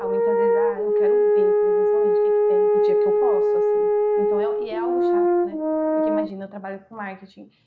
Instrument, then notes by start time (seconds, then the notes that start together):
horn
0.00 A#4
0.75 G#4
4.71 F4
5.49 D#4